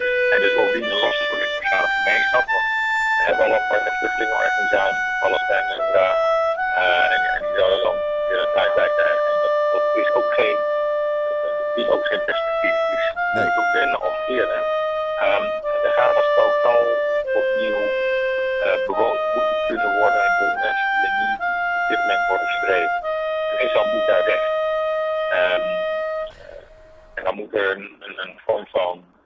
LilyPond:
\new Staff \with { instrumentName = "clarinet" } { \time 4/4 \tempo 4 = 73 b'4 d''4 g''4 a''4 | fis''2. e''4 | fis''4 d''2.~ | d''2. e''4 |
f''4 dis''2 d''4~ | d''4 c''2 dis''4 | f''4 g''4 f''2 | dis''1 | }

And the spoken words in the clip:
En dus bovendien een lastig voor de internationale gemeenschap. Want we hebben al een aparte vluchtelingenorganisatie voor Palestijn en uh, en, en die zouden dan weer een tijd bij krijgen. En dat, dat is ook geen, dat biedt ook geen perspectief. Dus we Nee. moeten ook wennen of keren. Um, de Gazastrook zal opnieuw uh, bewoond moeten kunnen worden door mensen die er nu op dit moment worden verdreven. En Israël moet daar weg. Um, en dan moet er een, vorm van